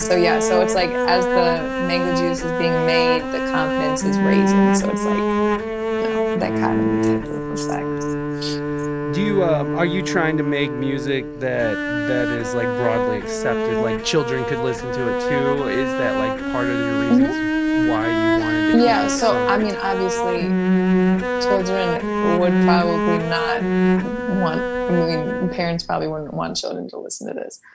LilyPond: \new Staff \with { instrumentName = "cello" } { \time 4/4 \tempo 4 = 75 a4 b4 c'4 b4 | c'4 g4 gis4 a4 | a,4 d2.~ | d2~ d8 d'4 b8~ |
b8 a4 ais4 b4 c'8~ | c'8 cis'4 dis'4 e'8 dis'8 cis'8 | b8 ais4 fis4 b8 ais8 gis8 | fis8 gis8 ais8 fis8 b2 | }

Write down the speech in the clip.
So yeah, so it's like as the mango juice is being made, the confidence is raising. So it's like, you know, dichotomy type of effect. Do you um are you trying to make music that that is like broadly accepted? Like children could listen to it too? Is that like part of your reasons why you wanted to keep Mm-hmm. Yeah. it So I mean, obviously, children would probably not want. I mean, parents probably wouldn't want children to listen to this.